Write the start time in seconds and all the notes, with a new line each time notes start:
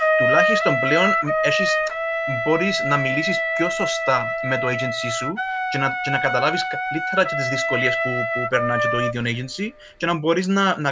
0.00 D#5
0.60 E5
1.26 D#5
1.90 E5
5.36 F#5
7.24 E5
8.52 D5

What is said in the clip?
τουλάχιστον πλέον έχεις μπορείς να μιλήσεις πιο σωστά με το agency σου και να, και να καταλάβεις καλύτερα και τις δυσκολίες που, που περνά και το ίδιο agency και να μπορείς να, να